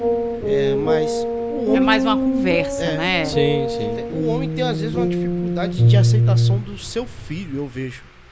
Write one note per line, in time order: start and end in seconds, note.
0.00 0.41 A#3
0.41 0.83 G#3
0.84 1.66 A#3
1.66 2.48 C4
2.49 3.31 C#4
3.31 4.10 A#3
4.10 4.92 D#3
4.93 5.75 F3
5.77 6.59 A#2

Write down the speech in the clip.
É, mas o É homem, mais uma conversa, É, né? Sim, sim. o homem tem às vezes uma dificuldade de aceitação do seu filho, eu vejo.